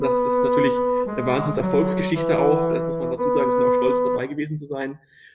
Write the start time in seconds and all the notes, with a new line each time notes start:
0.00 B3
1.05 G#3
1.61 F#3
2.12 E3
3.16 B3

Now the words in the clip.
Das ist natürlich eine Wahnsinnserfolgsgeschichte auch. Das muss man dazu sagen, wir sind auch stolz dabei gewesen zu sein.